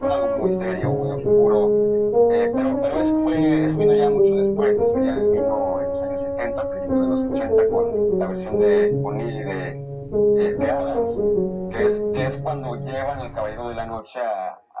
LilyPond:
\new Staff \with { instrumentName = "tuba" } { \time 4/4 \tempo 4 = 148 cis'4 fis4 cis4 gis4~ | gis4~ gis16 ais4 c'8 cis'8 dis'8.~ | dis'16 dis4 gis4 g4 gis8 ais16~ | ais16 c'8 gis8 cis'2~ cis'8.~ |
cis'4 c'4 cis'8 a8 ais8 gis8 | fis4 gis4 cis2~ | cis4 gis4 cis'4 ais8 gis8 | fis4 gis4 cis2 | }